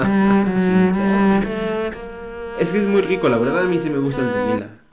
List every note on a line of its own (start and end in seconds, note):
0.01 0.46 G3
0.46 0.94 F#3
0.94 1.42 G3
1.43 1.92 A3
1.93 4.11 A#3
4.12 4.59 B3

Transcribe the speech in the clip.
Sin pedo. Es que es muy rico, la verdad a mí sí me gusta el tequila.